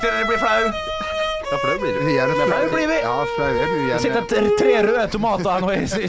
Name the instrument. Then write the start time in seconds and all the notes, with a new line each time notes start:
violin
0.00 E5
0.71 D#5
1.44 C#5
1.78 B4
2.87 A#4
4.29 G#4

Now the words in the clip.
det dere blir flau! Ja, flau blir du. Vi er flau. flau blir vi. Ja, flau er du Det sitter tre- røde tomater nå i i